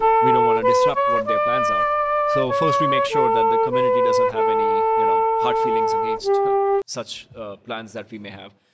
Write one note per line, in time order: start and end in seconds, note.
0.00 0.61 A4
0.61 0.92 B4
0.93 1.24 C#5
1.24 2.47 D5
2.47 3.09 C#5
3.09 3.69 A4
3.69 4.31 B4
4.33 6.19 A4
6.21 6.82 G4